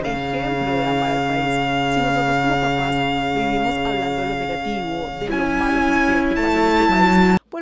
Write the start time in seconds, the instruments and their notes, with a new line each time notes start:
0.00 cello C#3, viola G#4, violin C#5 F5
5.28 cello C#4, viola E4, violin G#5
6.35 cello A3, violin A5
6.88 cello F#3